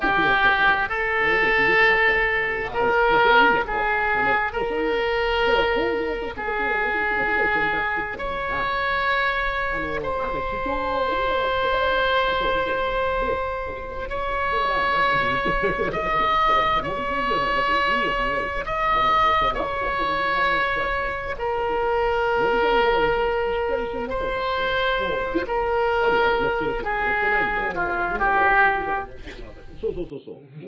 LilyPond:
\new Staff \with { instrumentName = "oboe" } { \time 4/4 \tempo 4 = 66 g'4 a'2 ais'4 | gis'4 ais'2 gis'4~ | gis'4 cis''2 c''4~ | c''2.~ c''8 cis''8~ |
cis''4. dis''4 cis''4.~ | cis''8 dis''4 cis''2 ais'8~ | ais'2~ ais'8 c''4. | ais'4. gis'4 f'8 g'4 | }